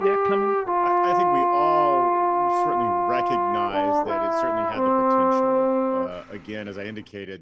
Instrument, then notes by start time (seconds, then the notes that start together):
trombone
0.00 G4
0.66 F4
3.72 D4
4.08 E4
4.74 C4